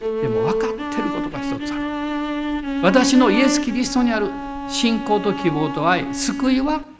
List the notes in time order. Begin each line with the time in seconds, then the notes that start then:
0.01 A3
0.78 D4
1.32 C#4
1.59 D4
2.63 C#4
3.12 D4
3.67 C#4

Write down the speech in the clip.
でも分かってることが一つある。私のイエス・キリストにある信仰と希望と愛救いは